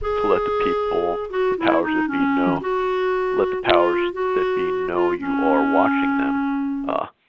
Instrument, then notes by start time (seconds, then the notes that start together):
clarinet
0.01 G#4
1.30 F#4
1.57 E4
1.82 D#4
2.07 C#4
2.60 F#4
3.63 F4
4.12 F#4
4.92 F4
5.17 C#4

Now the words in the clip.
to let the people, the powers that be, know let the powers that be know you are watching them. Uh,